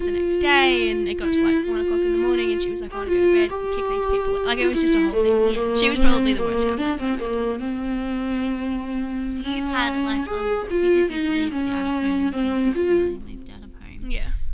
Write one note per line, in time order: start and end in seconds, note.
0.00 1.22 F4
1.22 1.63 E4
1.63 2.87 F4
2.90 3.07 G4
3.07 3.48 F4
3.49 4.61 G4
4.61 4.71 F4
4.74 5.13 E4
5.13 5.54 A3
5.55 5.94 A#3
5.94 6.35 C4
6.38 6.78 A#3
6.78 6.98 D4
6.98 7.19 C4
7.19 7.59 A#3
7.59 9.44 C4
9.44 10.26 C#4
10.26 10.67 G#4
10.70 11.09 F4
11.09 11.50 D#4
11.51 12.32 C#4
12.32 12.73 C4
12.74 13.15 F4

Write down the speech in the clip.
the next day, and it got to like one o'clock in the morning, and she was like, "I want to go to bed, kick these people." out." Like it was just a whole thing. Yeah. She was yeah, probably the worst housemate that I've had. Yeah. You've had like a. because you've lived out of home and consistently lived out of home Yeah.